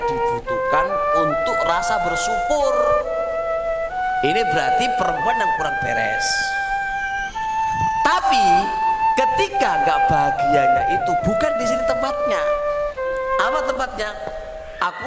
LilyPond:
\new Staff \with { instrumentName = "flute" } { \time 4/4 \tempo 4 = 139 ais'4 c''4 d''4 e''4 | f''2 d''4 e''4~ | e''4 fis''2. | a''4 g''2.~ |
g''4 a''2 g''4 | a''2 g''2 | f''4 g''8 f''8 e''2 | d''2 c''2 | }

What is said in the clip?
dibutuhkan untuk rasa bersyukur. Ini berarti perempuan yang kurang beres. Tapi ketika nggak bahagianya itu bukan di sini tempatnya. Apa tempatnya? Aku